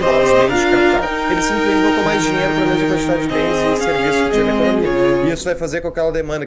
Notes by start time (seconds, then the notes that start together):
0.00 C4 G4 C5 D#5
0.47 D4 F4 A#4 F5
0.99 D#4 G5
2.03 D#3
3.28 C4 G#4 D#5
3.77 C#4 F5
4.30 G#3 C4 D#5
4.82 C#3 F4 C#5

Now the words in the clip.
novos bens de capital. Ele simplesmente botou mais dinheiro para a mesma quantidade de bens e serviços que tinha na economia. E isso vai fazer com que aquela demanda